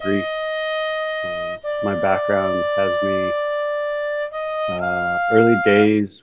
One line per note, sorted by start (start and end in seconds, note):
0.00 1.58 D#5
1.63 4.31 D5
4.31 4.80 D#5
4.80 5.87 F5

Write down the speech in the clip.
grief. Um, my background has me uh, early days